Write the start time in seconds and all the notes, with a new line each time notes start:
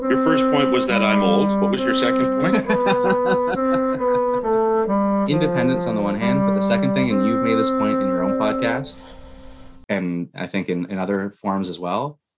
0.00 C4
0.88 G3
1.76 C4
2.65 B3
3.53 C4
3.97 B3
4.42 A3
4.86 G3
5.29 F3
6.19 G3
7.08 C4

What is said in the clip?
Your first point was that I'm old. What was your second point? Independence on the one hand, but the second thing, and you've made this point in your own podcast, and I think in, in other forums as well,